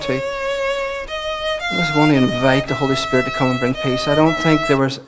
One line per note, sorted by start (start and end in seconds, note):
0.00 1.06 C#5
1.07 1.59 D#5
1.59 2.12 F5
2.13 2.66 D#5
2.67 3.73 E5
3.74 4.25 D#5
4.25 4.78 E5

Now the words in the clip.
to. I just want to invite the Holy Spirit to come and bring peace. I don't think there was